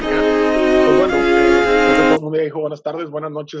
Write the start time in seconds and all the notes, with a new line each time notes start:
0.00 C4 D#4 G#4 D#5
0.55 F#4
1.08 C#4 F4 G#4 F5
1.64 C4 D#4